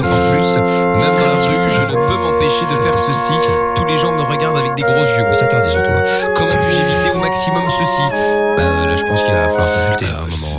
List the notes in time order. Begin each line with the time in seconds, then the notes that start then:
0.00 F3 C4 A4 F5
1.90 A#3 F4 A#4 C#5
4.78 A#4 C#5 F5
5.25 G#3
5.72 F#3 F#5
6.19 G#4 G#5
6.67 F3
7.13 F#3 F#4 A#5
7.64 F4
8.10 G#3 D#4 G#5
8.59 C#4
9.07 D#4 C5
9.54 F#5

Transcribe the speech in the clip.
encore plus. Même dans Ah, la rue, je ne oui, peux m'empêcher de faire ceci. Tous les gens me regardent avec des gros yeux. Oui, c'est interdit surtout. hein. Comment puis-je éviter au maximum ceci? Bah euh, là, je pense qu'il va falloir consulter à un moment.